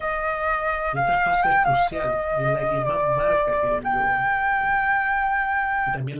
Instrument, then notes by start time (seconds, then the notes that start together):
flute
0.00 D#5
0.95 F5
1.42 G5
1.65 F5
1.91 D#5
2.84 D5
3.83 G5